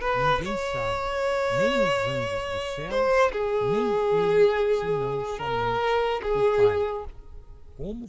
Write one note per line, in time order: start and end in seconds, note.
0.00 0.41 B4
0.44 2.90 C#5
2.90 3.31 C5
3.32 5.38 G#4
5.38 6.21 A#4
6.22 7.05 G#4